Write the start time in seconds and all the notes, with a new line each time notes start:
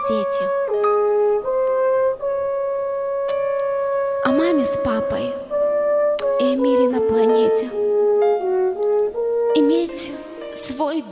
0.00 C#5
0.68 G#4
1.43 C5
2.19 C#5
5.49 D5
6.20 C#5
6.58 B4
6.92 A4
7.71 G#4
8.40 F#4
8.75 G#4
9.14 A#4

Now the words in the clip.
дети? О маме с папой и о мире на планете. Иметь свой